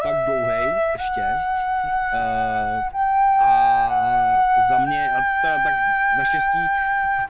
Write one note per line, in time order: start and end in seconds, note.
0.00 0.97 E5
0.97 2.91 F#5
2.92 3.88 G5
3.88 4.85 F#5
4.85 7.27 G5